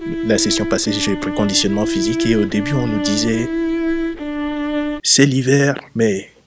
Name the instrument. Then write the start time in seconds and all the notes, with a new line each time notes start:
viola
0.00 E4
0.84 D4
1.67 E4
2.51 D4
3.31 E4
4.18 D4